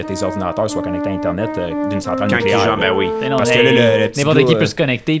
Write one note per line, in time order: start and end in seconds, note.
0.00 0.68 D#4
0.68 1.36 D4
1.37 1.68 D#4
1.68 2.02 D4
2.03 2.37 C4
2.39 2.73 A#3
2.74 3.41 A3
3.41 4.09 A#3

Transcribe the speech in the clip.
tes ordinateurs soient connectés à Internet euh, d'une centrale Quand nucléaire. qui genre, ben oui. Mais non, Parce que là, le- le petit n'importe qui euh, peut se connecter.